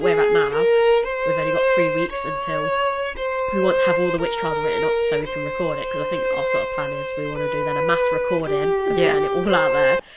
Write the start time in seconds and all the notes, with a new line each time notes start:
0.00 G#4
0.52 A#4
1.03 C5
2.09 C#5
3.16 C5
4.18 A#4
5.25 C5
7.34 B4
8.45 G4
9.47 C5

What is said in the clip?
we're at now, we've only got three weeks until we want to have all the witch trials written up so we can record it. Because I think our sort of plan is we want to do then a mass recording of Yeah. getting it all out there